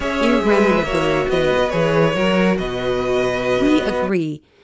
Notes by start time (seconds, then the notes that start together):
0.00 C#4 G#4 C#5 E5
0.42 G#3 B4
0.82 A#3 F#4 C#5
1.28 B3 B4 D#5
1.70 E3 G#4 C#5
2.14 F#3 F#4 A#4
2.58 B2 B4 D#5
3.67 B3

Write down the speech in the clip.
irremediably vague. We agree